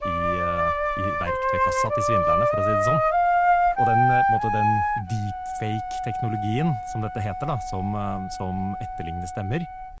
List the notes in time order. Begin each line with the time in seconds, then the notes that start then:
0.00 D5
1.25 C5
1.88 D5
2.50 D#5
3.11 F5
3.75 G5
4.37 G#5
4.99 F#5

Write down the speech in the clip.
i, i verktøykassa til svindlerne, for å si det sånn. Og den, den deepfake-teknologien, som dette heter, da, som, som etterligner stemmer,